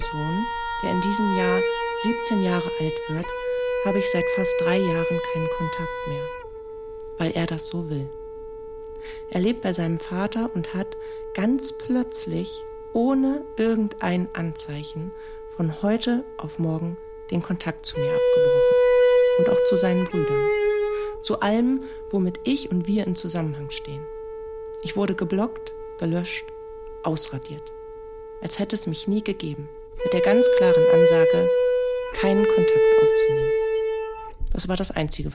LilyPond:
\new Staff \with { instrumentName = "violin" } { \time 4/4 \tempo 4 = 56 ais'2. b'4~ | b'2 a'2~ | a'1~ | a'1~ |
a'8. b'2 gis'4 a'16~ | a'1~ | a'1 | b'2 a'2 | }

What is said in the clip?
Sohn, der in diesem Jahr 17 Jahre alt wird, habe ich seit fast drei Jahren keinen Kontakt mehr, weil er das so will. Er lebt bei seinem Vater und hat ganz plötzlich, ohne irgendein Anzeichen, von heute auf morgen den Kontakt zu mir abgebrochen und auch zu seinen Brüdern zu allem, womit ich und wir in Zusammenhang stehen. Ich wurde geblockt, gelöscht, ausradiert, als hätte es mich nie gegeben, mit der ganz klaren Ansage, keinen Kontakt aufzunehmen. Das war das Einzige,